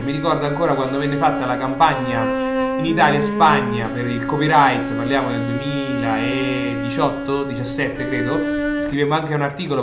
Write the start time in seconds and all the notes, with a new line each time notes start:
0.00 C#4
1.90 C4
2.87 G#3
3.84 C#4
7.96 D4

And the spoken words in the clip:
Mi ricordo ancora quando venne fatta la campagna in Italia e Spagna per il copyright, parliamo del 2018-17 credo Scrivemmo anche un articolo